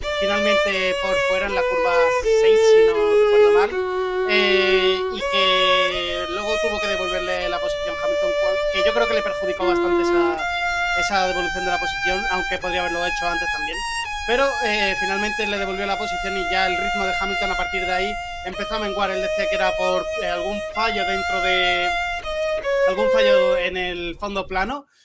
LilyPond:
\new Staff \with { instrumentName = "violin" } { \time 4/4 \tempo 4 = 81 d''4 cis''4 b'4 a'4 | gis'4 fis'2 cis''4 | dis''2 d''2~ | d''4 f'4 f''4 g''4~ |
g''4 gis''4. ais''8 gis''4~ | gis''4 f''2.~ | f''4 dis''2. | f''2 dis''8 cis''8 c''4 | }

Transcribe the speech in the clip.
finalmente por fuera en la curva 6, si no recuerdo mal. Eh, y que luego tuvo que devolverle la posición Hamilton, que yo creo que le perjudicó bastante esa, esa devolución de la posición, aunque podría haberlo hecho antes también. Pero eh, finalmente le devolvió la posición y ya el ritmo de Hamilton a partir de ahí empezó a menguar. Él decía que era por eh, algún fallo dentro de algún fallo en el fondo plano,